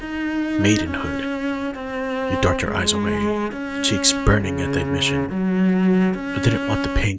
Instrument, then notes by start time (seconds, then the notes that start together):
cello
0.00 D#4
0.86 C#4
1.74 C4
2.64 G#3
3.51 C#4
4.42 C#3
5.29 F#3
6.14 C#4